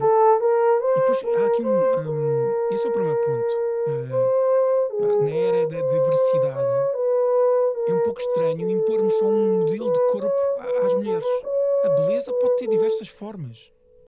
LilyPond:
\new Staff \with { instrumentName = "horn" } { \time 4/4 \tempo 4 = 147 a'4 ais'4 c''4 ais'4 | c''4 ais'2.~ | ais'2 c''2 | gis'4 ais'4 c''2 |
cis''4 b'2 ais'4 | b'4 a'2. | b'4 cis''4 b'4 a'8 b'8 | cis''2 b'4 a'4 | }